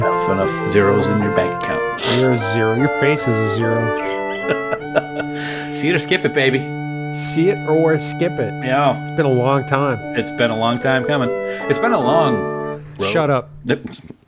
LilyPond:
<<
  \new Staff \with { instrumentName = "trumpet" } { \time 4/4 \tempo 4 = 150 c''1 | d''4 e''8 f''8 g''4 f''4 | e''4 d''4 e''2 | fis''1~ |
fis''1~ | fis''1~ | fis''1 | e''2 d''2 | }
  \new Staff \with { instrumentName = "horn" } { \time 4/4 a'4 g'8 a'8 ais'4 a'4 | ais'4 g'8 a'8 ais'8 a'4.~ | a'8 g'8 fis'4 b'4 a'4~ | a'1~ |
a'1~ | a'1~ | a'2. b'4~ | b'4 a'8 g'8 fis'2 | }
  \new Staff \with { instrumentName = "trombone" } { \time 4/4 f'4 g'4 f'8 e'8 f'4~ | f'4 dis'4 e'4 d'4 | cis'4 d'2 cis'4 | d'1~ |
d'1~ | d'1~ | d'1~ | d'4 cis'4 a2 | }
  \new Staff \with { instrumentName = "tuba" } { \time 4/4 f4 e4 c4 f4 | ais4 c'4 cis'4 d'4 | a4 b8 a8 g4 a4 | d1~ |
d1~ | d1~ | d4 d'4. cis'8 b8 a8 | g4 a4 d2 | }
>>